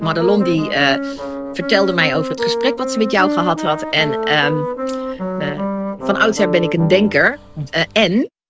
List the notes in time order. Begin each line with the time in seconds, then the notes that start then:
0.00 G#3
0.18 A#3
0.38 C4
0.56 G#3
0.75 C#4
1.16 C#3
1.59 C#4
1.97 C4
2.37 A#3
2.76 C4
3.17 D4
3.55 D#4
3.97 A3
4.39 B3
4.76 C4
5.18 F#3
5.55 G3
5.99 C3
6.35 D3
6.76 G2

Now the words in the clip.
Madelon die uh, vertelde mij over het gesprek wat ze met jou gehad had. En um, uh, van oudsher ben ik een denker. Uh, en